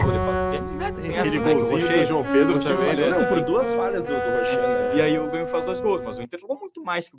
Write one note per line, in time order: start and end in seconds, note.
0.00 1.10 F#3
1.15 1.36 G#3
1.36 1.79 A#3
1.79 2.23 B3
2.23 2.68 C#4
2.68 3.13 F#3
3.15 3.60 B3
3.60 4.04 A#3
4.05 6.25 B3